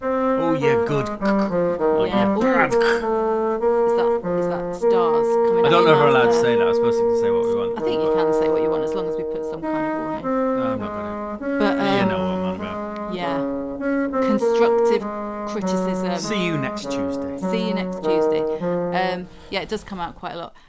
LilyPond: \new Staff \with { instrumentName = "bassoon" } { \time 4/4 \tempo 4 = 100 c'4 ais8 gis8 g8 f8 dis8 g8 | c'8 ais8 a4 ais4 f4 | ais1~ | ais4 dis2. |
dis'4 c'4 gis4 cis'4 | fis4 gis4 cis4 cis'8 c'8 | ais4 gis4 fis4 gis4 | cis4 fis4 dis4 f4 | }